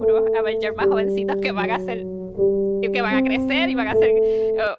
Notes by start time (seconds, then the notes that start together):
0.00 A3
0.79 G3
1.56 F#3
2.37 G3
3.10 C4
3.91 A3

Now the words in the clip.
unos Avengers más jovencitos que van a ser que van a crecer y van a hacer eh,